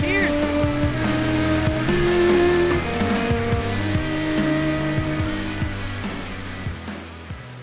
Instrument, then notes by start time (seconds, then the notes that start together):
viola
0.00 D4
0.93 D#4
1.87 F4
2.84 A#3
3.78 D#4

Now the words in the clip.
cheers